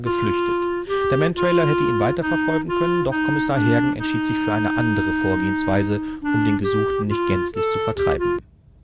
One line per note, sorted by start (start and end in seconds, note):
0.03 0.86 F4
0.86 1.30 G4
1.34 2.19 F4
2.19 2.63 D#4
2.66 3.08 F4
3.08 3.52 D#4
3.52 3.96 D4
3.97 6.17 D#4
6.21 6.61 D4
6.61 7.05 G4
7.07 7.51 F4
7.52 7.95 A4
7.95 8.17 G4
8.17 8.39 F4